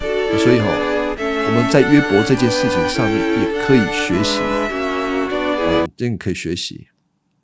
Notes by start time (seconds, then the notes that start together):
0.00 D4 F#4 A4 D5
0.28 C#4 E4
0.56 B3 D4 G#4
1.17 A3 C#4 A4 E5
1.75 D4 F#5
2.05 C#4
2.33 B3 B4 G5
2.93 C#4 E4 A4
3.50 D4 F#5
4.11 G#3 B4 E5
4.69 A#3 C#4 F#4
5.30 B3 D4 D5
5.56 E4 G#4